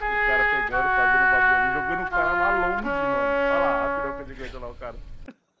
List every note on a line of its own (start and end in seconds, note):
0.00 0.70 G#4
0.70 2.10 F#4
2.10 2.81 F4
2.82 4.25 C#4